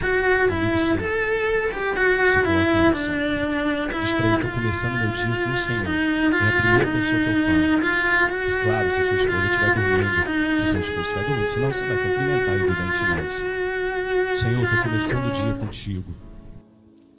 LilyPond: \new Staff \with { instrumentName = "cello" } { \time 4/4 \tempo 4 = 123 fis'4 e'4 a'4. g'8 | fis'4 e'4 d'2 | e'4 f'2. | dis'4 f'4 dis'2 |
f'4 fis'2 f'4 | fis'8 f'8 dis'4 gis'2 | fis'2 f'4 fis'4~ | fis'2 f'8 dis'8 cis'4 | }